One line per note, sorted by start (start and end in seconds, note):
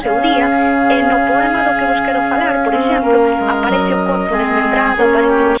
0.00 2.39 C#3
0.00 4.31 C#4
0.00 3.02 G#4
0.00 3.66 F5
2.39 2.71 C#4
2.71 3.03 C4
3.02 3.36 A#3
3.02 4.29 A#4
3.39 3.68 G#3
3.66 4.29 F#3
3.66 4.94 D#5
4.29 4.93 G#3
4.29 4.95 C4
4.29 5.27 G#4
4.96 5.57 A#3
4.96 5.57 C#4
4.96 5.57 C#5
5.27 5.57 G4